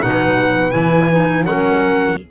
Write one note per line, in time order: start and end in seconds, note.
0.00 0.74 B2
0.00 0.71 D#4
0.00 1.45 B4
0.00 0.71 F#5
0.71 1.45 E3
0.71 1.07 E4
0.71 1.43 G#5
1.10 1.46 D#4
1.45 2.17 F#3
1.45 2.17 C#4
1.45 2.17 A#4
1.45 2.17 F#5